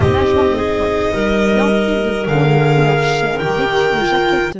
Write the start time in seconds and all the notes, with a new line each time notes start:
0.00 C4 D#4 G4 D#5
0.56 G#4
1.13 G3 A#4
2.26 D3 G#4 F5
3.38 D#3 G4 G5
3.98 F4